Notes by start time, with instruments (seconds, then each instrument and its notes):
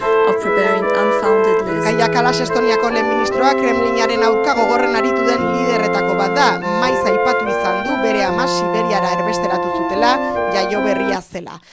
0.00 tuba A3, trombone E4, horn A4, trumpet C5
0.42 tuba G#3, horn B4, trumpet E5
0.62 horn A4
0.81 horn B4, trumpet D5
1.23 tuba A3, horn A4, trumpet C5
1.65 tuba E3, horn G#4, trumpet B4
2.48 tuba A3, horn A4, trumpet C5
2.89 tuba B3, trombone D4, horn G4, trumpet D5
3.29 trombone C4, tuba C4, trumpet E5
3.75 tuba A#3
4.13 tuba A3, horn A4, trumpet F5
4.53 tuba B3, trombone D4, horn G4
4.94 tuba C4, trombone C4, trumpet E5
5.37 tuba F3, horn A4, trumpet F5
6.61 trombone F4, horn C5, trumpet A5
6.84 tuba G3
7.04 tuba A3, trumpet F5
7.43 tuba A#3, horn D5, trumpet G5
7.84 tuba C4, trombone E4, horn C5
8.26 tuba F3, trombone F4, trumpet A5
9.50 tuba F4
9.71 tuba E4
9.92 tuba D4, horn D5
10.13 tuba C4
10.34 tuba A#3, trumpet G5
10.73 tuba C4, trombone E4, horn C5
10.95 horn A#4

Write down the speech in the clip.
of preparing unfounded lists. Kaia Kalas Estoniako lehen ministroa Kremlinaren aurka gogorren aritu den liderretako bat da, maiz aipatu izan du bere ama Siberiara erbesteratu zutela, jaio berria zela.